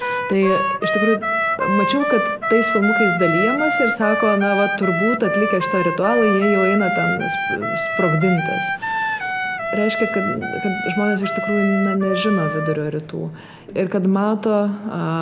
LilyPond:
\new Staff \with { instrumentName = "trumpet" } { \time 4/4 \tempo 4 = 150 b'4 cis''4 dis''4 e''4 | c''4 d''4 e''4 f''4 | e''4 f''4 d''4 g''4 | e''4 d''4 c''4 d''4 |
e''4 f''4 g''4 e''4~ | e''8 f''8 g''4 a''4 fis''4 | e''2 fis''2 | e''2 d''2 | }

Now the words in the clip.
Tai iš tikrųjų mačiau, kad tais filmukais dalyjamas ir sako, na, va, turbūt atlikę šitą ritualą, jie jau eina ten sprogdintis. Reiškia, kad, kad žmonės iš tikrųjų na, nežino vidurio rytų ir kad mato a,